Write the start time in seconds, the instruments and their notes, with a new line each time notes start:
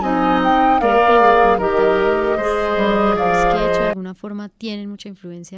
0.00 bassoon C4, clarinet D#4, oboe D#5, flute G#5
0.43 flute G5
0.80 bassoon A#3, clarinet A#4, oboe D5, flute F5
1.20 clarinet G#4
1.57 bassoon D#3, clarinet G4, oboe A#4, flute D#5
2.37 bassoon G#3, clarinet G#4, oboe C5
2.76 bassoon G3
3.15 bassoon F3, oboe D5, flute F5
3.55 oboe C5, flute D#5